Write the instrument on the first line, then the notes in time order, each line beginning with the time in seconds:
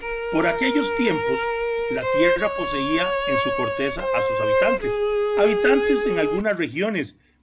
violin
0.00 A#4
2.00 C5
2.37 C#5
3.99 C5
4.80 G#4